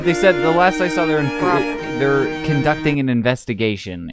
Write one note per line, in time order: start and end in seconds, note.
0.00 0.63 D4
0.00 0.59 F4
0.00 2.94 A#4
0.00 0.58 F5
0.58 1.19 D#4
0.58 1.17 D#4
0.58 1.16 G5
1.16 1.75 A#3
1.16 1.78 D4
1.16 1.75 G#5
1.77 2.95 D#3
1.77 2.95 D#4
1.77 2.95 G5